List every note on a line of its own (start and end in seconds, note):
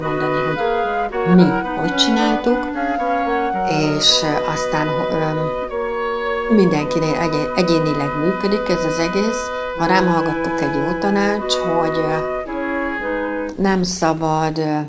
0.00 0.56 B3
0.00 0.55 F#4
0.00 1.09 B4
0.00 0.54 D#5
0.55 0.83 A#3
0.55 1.09 G#4
0.55 1.09 F5
0.83 1.10 G#3
1.09 1.37 A#3
1.09 1.36 F#4
1.09 1.37 C#5
1.09 2.73 F#5
1.37 1.62 F#3
1.37 1.64 E4
1.37 1.63 A#4
1.62 1.88 B3
1.62 1.78 D#4
1.62 2.71 B4
1.79 1.91 D4
1.88 2.15 C#4
1.88 2.17 C#4
2.17 2.44 B3
2.17 2.44 D4
2.44 2.71 B3
2.44 2.99 D4
2.73 2.97 C#4
2.73 2.98 G#4
2.73 3.26 F5
2.97 3.24 B3
2.97 3.53 C#4
2.97 3.52 C#5
3.24 3.51 A#3
3.24 3.80 F#5
3.52 4.06 F#3
3.52 9.75 F#4
3.52 4.05 A#4
3.80 5.69 D#5
4.05 5.69 B3
4.05 5.67 B4
5.69 6.77 A#3
5.69 6.77 C#5
6.77 9.74 B3
6.77 12.45 B4
6.77 9.74 D#5
9.74 11.34 E3
9.74 11.37 E4
9.74 11.37 G#5
11.34 12.43 B3
11.34 12.44 F#4
11.34 12.46 D#5
12.44 12.98 C#4
12.44 12.98 E4
12.44 13.53 G#4
12.44 13.00 C#5
12.98 13.52 G#3
12.98 13.55 D#4
12.98 13.54 B4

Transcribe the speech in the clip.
mondani, hogy mi hogy csináltuk, és aztán mindenkinél egyénileg működik ez az egész. Ha rám hallgattok egy jó tanács, hogy nem szabad